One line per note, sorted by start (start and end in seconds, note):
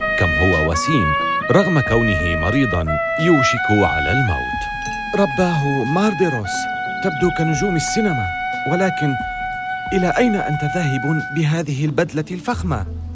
0.00 0.70 D#5
0.71 1.41 C#5
1.41 2.83 D#5
2.86 3.56 E5
3.56 4.27 F#5
4.27 6.41 G#5
6.43 11.43 F#5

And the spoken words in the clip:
كم هو وسيم رغم كونه مريضا يوشك على الموت. رباه مارديروس تبدو كنجوم السينما. ولكن إلى أين أنت ذاهب بهذه البدلة الفخمة؟